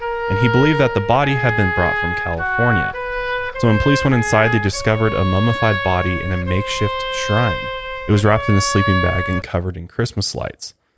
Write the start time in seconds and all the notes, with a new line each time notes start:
0.00 A#4
1.21 G#4
2.37 F#4
2.93 B4
3.54 C5
4.10 G#4
4.72 C#5
6.45 C5
8.24 C#5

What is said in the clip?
And he believed that the body had been brought from California. So when police went inside, they discovered a mummified body in a makeshift shrine. It was wrapped in a sleeping bag and covered in Christmas lights.